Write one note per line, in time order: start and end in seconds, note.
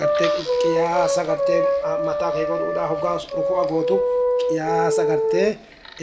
0.00 0.45 D5
0.45 0.90 B4
0.91 1.25 C#5
1.26 1.37 D5
1.37 1.80 C#5
1.80 3.27 D5
3.28 3.71 C#5
3.71 4.61 B4
4.63 5.51 A4